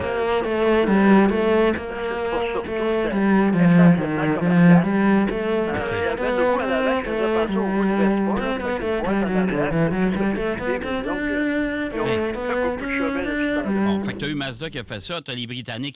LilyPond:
\new Staff \with { instrumentName = "cello" } { \time 4/4 \tempo 4 = 136 ais4 a4 g4 a4 | ais2 a4 g4 | f4 dis4 f4 g4 | a4 ais4 b4 c'4 |
a4 g2 c'8 b8 | a8 g8 fis8 d8 e8 fis8 g8 a8 | b8 c'8 d'2 a4 | b4 cis'4 d'4 g4 | }